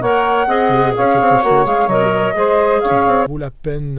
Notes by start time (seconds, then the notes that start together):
0.00 A#3 A#4 C#5 F#5
0.46 C4 G#4 D#5
0.95 C#4 C#5 F5
1.20 C4
1.42 A#3 F#4 F#5
1.64 G#3 G#4 F5
1.87 F#3 A#4 D#5
2.34 G#3 G#4 C5
2.80 C#4 C#5 F5
3.06 C4